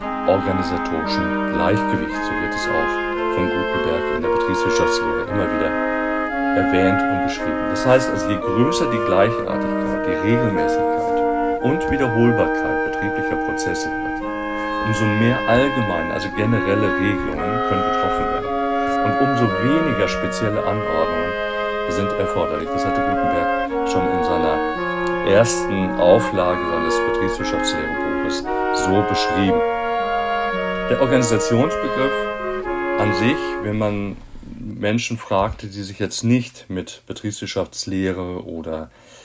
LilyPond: <<
  \new Staff \with { instrumentName = "flute" } { \time 4/4 \tempo 4 = 57 gis'4 ais'4 c''2 | cis''4 dis''4 f''4 dis''4 | d''4 dis''4 f''4 g''4~ | g''4. gis''2~ gis''8~ |
gis''8 fis''4 f''4 dis''4.~ | dis''4. f''4 fis''4 gis''8~ | gis''2. fis''4 | f''4 dis''2 cis''4 | }
  \new Staff \with { instrumentName = "oboe" } { \time 4/4 dis'2 gis'4 c''4 | ais'4 gis'2. | ais'1~ | ais'4. c''2 cis''8~ |
cis''8 dis''4 cis''2 c''8~ | c''4. cis''8 c''8 cis''4.~ | cis''8. c''16 cis''4 gis'4 ais'8 c''8 | cis''2 c''4 gis'4 | }
  \new Staff \with { instrumentName = "clarinet" } { \time 4/4 c'4 dis'4. f'4 fis'8 | f'4 dis'4 cis'4 dis'4 | f'4 dis'4. d'8 dis'4~ | dis'2.~ dis'8 f'8~ |
f'8 gis'2 ais'4 gis'8~ | gis'2~ gis'8 cis'8 dis'8 f'8~ | f'8 dis'8 f'4 dis'8 f'8 fis'8 gis'8 | ais'2 gis'8. fis'16 f'4 | }
  \new Staff \with { instrumentName = "bassoon" } { \time 4/4 gis4 g4 gis4 a4 | ais4 c'4 cis'4 c'4 | ais8 gis8 g8 dis8 ais4 dis4~ | dis4. gis2 cis'8~ |
cis'8 c'4 cis'4 fis4 gis8~ | gis4. cis'4 ais4 f8~ | f8 fis8 gis8 ais8 c'8 cis'8 dis'4 | ais8 gis8 fis8 dis8 gis4 cis4 | }
>>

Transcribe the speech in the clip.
organisatorischen Gleichgewichts. So wird es auch von Gutenberg in der Betriebswirtschaftslehre immer wieder erwähnt und beschrieben. Das heißt also, je größer die Gleichartigkeit, die Regelmäßigkeit und Wiederholbarkeit betrieblicher Prozesse wird, umso mehr allgemeine, also generelle Regelungen können getroffen werden und umso weniger spezielle Anordnungen sind erforderlich. Das hatte Gutenberg schon in seiner ersten Auflage seines Betriebswirtschaftslehrebuches so beschrieben. Der Organisationsbegriff an sich, wenn man Menschen fragte, die sich jetzt nicht mit Betriebswirtschaftslehre oder